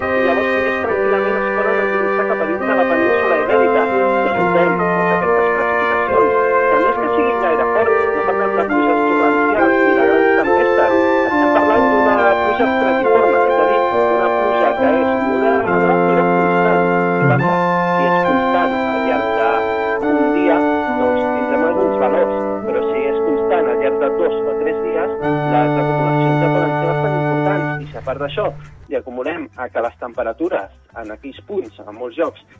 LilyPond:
<<
  \new Staff \with { instrumentName = "trumpet" } { \time 4/4 \tempo 4 = 69 dis''4 d''2 dis''4 | f''4. dis''8 d''4 c''4 | d''2 f''4 g''4 | a''2 g''4 f''8 g''8~ |
g''2 f''2 | a''4 g''2 fis''4~ | fis''4 e''2.~ | e''4 fis''2. | }
  \new Staff \with { instrumentName = "horn" } { \time 4/4 c''4 b'2 c''4~ | c''4 ais'8 a'8 ais'4 c''4 | ais'2 a'4 g'4 | c''4 d''4. c''4. |
d''4 c''8 g'8 a'2 | c''4.~ c''16 ais'16 a'2 | b'2 a'2~ | a'1 | }
  \new Staff \with { instrumentName = "trombone" } { \time 4/4 g'1 | c'4 f'2.~ | f'4 g'4 f'4 c''8 ais'8 | a'8 g'8 f'4. e'8 f'4~ |
f'4 e'4 c'2 | f'4. e'4. d'4~ | d'2 cis'2~ | cis'4 d'2. | }
  \new Staff \with { instrumentName = "tuba" } { \time 4/4 c'4 g2 c'8 ais8 | a8 g8 f4 ais4 a4 | ais4 a8 g8 d'4 e'4 | f'8 e'8 d'8 c'8 ais8 c'8 a4 |
ais4 c'4 f2~ | f4 c'4 cis'4 d'4 | b4 g4 a2~ | a4 d2. | }
>>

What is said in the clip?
i llavors més tranquil·lament es poden endinsar cap a dins de la península ibèrica, que juntem doncs, aquestes precipitacions, que no és que siguin gaire fortes, no parlem de pluges torrencials ni de grans tempestes, estem parlant d'una pluja estratiforme, és a dir, una pluja que és moderada però constant. Què mm -hmm. passa? Si és constant al llarg d'un dia, doncs tindrem alguns valors, però si és constant al llarg de dos o tres dies, les acumulacions ja poden ser bastant importants. I si a part d'això li acumulem a que les temperatures en aquells punts, en molts llocs,